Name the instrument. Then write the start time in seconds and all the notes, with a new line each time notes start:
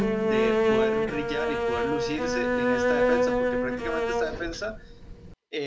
cello
0.00 A3
1.09 A#3
2.17 B3
3.77 A#3